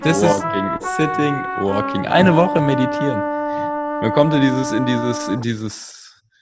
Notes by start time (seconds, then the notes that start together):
0.01 C#4
0.22 D4
0.39 E4
0.83 F#4
1.67 C#4
2.07 D4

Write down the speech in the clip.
Das walking, ist, sitting, walking. Eine Woche meditieren. dann kommt er dieses, in dieses, in dieses,